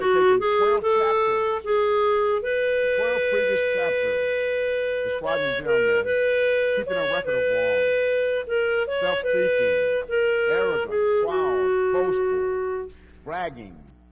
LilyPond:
\new Staff \with { instrumentName = "clarinet" } { \time 4/4 \tempo 4 = 149 fis'4 gis'4 a'2 | gis'2 b'2~ | b'1~ | b'4 cis''4 ais'4 b'4~ |
b'4 cis''4 b'2~ | b'4 ais'4 cis''4 b'4~ | b'4 ais'2 gis'4 | fis'1 | }